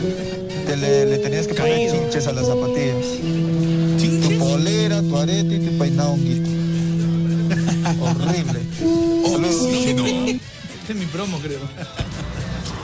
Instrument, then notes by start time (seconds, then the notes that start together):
tuba
0.00 F#3
0.80 G#3
1.59 A#3
2.39 B3
3.18 E3
8.80 E4
9.58 B3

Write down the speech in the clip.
Te le, le tenías que poner chinches a las zapatillas. Tu ¿Chinches? polera, tu arete y tu peinado honguito. Horrible. Saludos. Oxígeno. Este es mi promo, creo.